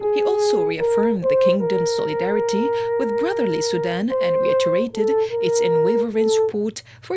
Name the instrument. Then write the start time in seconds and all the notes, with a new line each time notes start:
horn
0.00 G#4
0.78 A#4
1.21 C5
1.59 A#4
4.08 C5
4.93 A4
5.29 A#4
6.13 A4